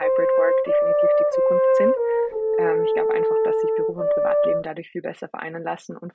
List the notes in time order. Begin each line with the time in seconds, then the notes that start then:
0.00 C5
0.65 D5
1.31 C5
1.96 A#4
2.31 A4
3.98 D5